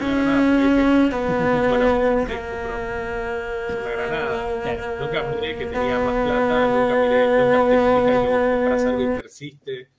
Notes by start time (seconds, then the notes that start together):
0.00 C#4
1.11 B3
2.28 A#3
5.74 B3